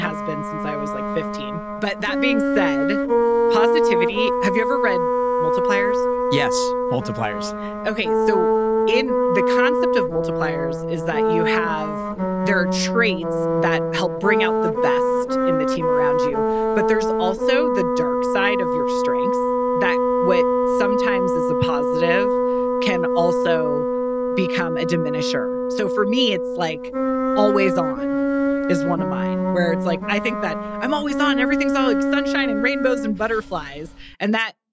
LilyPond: \new Staff \with { instrumentName = "bassoon" } { \time 4/4 \tempo 4 = 58 gis2 cis'4 ais4 | b2~ b8. gis4 a16~ | a8. b4 e4 a8 gis8 fis16~ | fis8. e4 a8 b8 c'8 b8 a16~ |
a8. b2.~ b16~ | b1~ | b2 c'4 cis'4 | fis4 gis4 cis'2 | }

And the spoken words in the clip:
has been since I was like 15. But that being said, positivity, have you ever read Multipliers? Yes, multipliers. Okay, so in the concept of multipliers is that you have there are traits that help bring out the best in the team around you, but there's also the dark side of your strengths that what sometimes is a positive can also become a diminisher. So for me, it's like always on is one of mine, where it's like, I think that I'm always on, everything's all like sunshine and rainbows and butterflies. And that